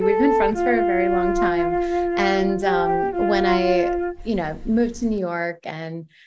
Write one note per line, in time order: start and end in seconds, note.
0.00 0.52 A4
0.53 2.61 F4
2.61 3.12 G4
3.12 4.16 F4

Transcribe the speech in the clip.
We've been friends for a very long time. And um, when I, you know, moved to New York and